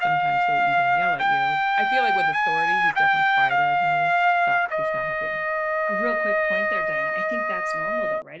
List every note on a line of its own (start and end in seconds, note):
0.00 1.18 F5
1.19 2.33 G5
2.33 2.91 G#5
2.95 3.50 G5
3.50 4.67 F5
4.70 8.22 D#5